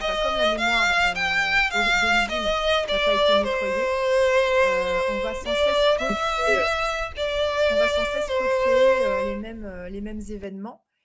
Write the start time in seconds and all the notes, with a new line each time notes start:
0.00 D#5
0.57 F5
1.15 G5
1.70 F5
2.29 D#5
2.88 D5
3.43 C5
5.45 D5
5.98 E5
7.16 D5
8.27 C5